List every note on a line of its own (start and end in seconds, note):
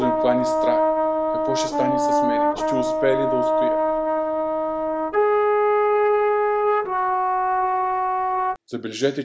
0.00 1.70 D#4
1.70 2.56 D4
2.58 5.13 D#4
5.13 6.84 G#4
6.85 8.56 F#4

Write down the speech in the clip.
да ни хване страх. Какво ще стане с мене? Ще успее ли да устоя? Забележете,